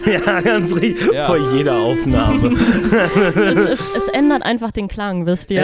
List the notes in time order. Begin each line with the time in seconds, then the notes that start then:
0.00 F4
1.25 G4
1.67 F4
1.86 E4
2.07 D4
2.51 E4
2.72 F4
2.96 G4
3.34 E4
3.77 G4
4.21 F4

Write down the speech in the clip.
Ja, ganz richtig. Ja. Vor jeder Aufnahme. es, es, es ändert einfach den Klang, wisst ihr?